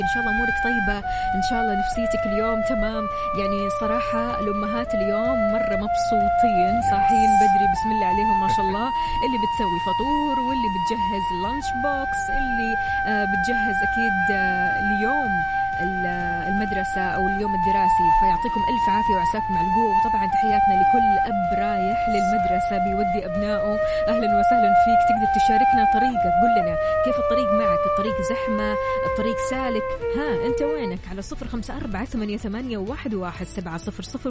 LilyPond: \new Staff \with { instrumentName = "flute" } { \time 4/4 \tempo 4 = 62 g''4 fis''4 e''4 d''4~ | d''4 e''4 f''4 g''4 | a''4 ais''2. | g''1~ |
g''2 a''4 ais''4 | a''4 g''4 f''2 | dis''4 f''4 g''4 f''8 dis''8 | d''4 c''2 ais'4 | }